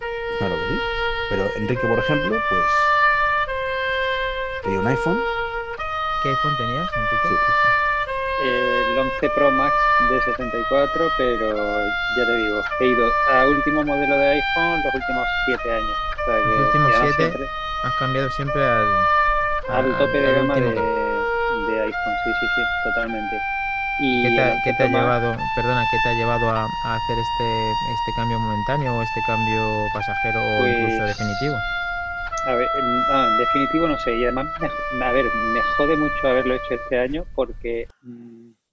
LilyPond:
\new Staff \with { instrumentName = "oboe" } { \time 4/4 \tempo 4 = 52 ais'4. c''8 d''4 c''4 | ais'4 dis''4 d''4 c''4 | d''4 dis''4 f''4 d''4 | g''4 f''8 dis''8 d''4 dis''4 |
d''4 c''4 ais'4 f''4 | g''2 a''4 ais''4~ | ais''4 a''4 g''4 f''4 | e''2 d''2 | }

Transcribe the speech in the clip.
Claro que sí. Pero Enrique, por ejemplo, pues tenía un iPhone. ¿Qué iPhone tenías, Enrique? sí, sí. El 11 Pro Max de 64, pero ya te digo, he ido a último modelo de iPhone los últimos siete años. O sea Los que- últimos siete siempre Has cambiado siempre al, al al- tope de al gama de, de iPhone, sí, sí, sí, totalmente. ¿Y qué te, 11 qué te ha llevado, perdona, qué te ha llevado a, a hacer este, este cambio momentáneo o este cambio pasajero o incluso Pues, definitivo? A ver, el- ah, en definitivo no sé. Y además, me, a ver, me jode mucho haberlo hecho este año porque, mm,